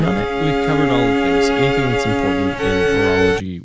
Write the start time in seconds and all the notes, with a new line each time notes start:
0.00 C#4 G#4 F5
0.07 C#4
2.57 A4 F#5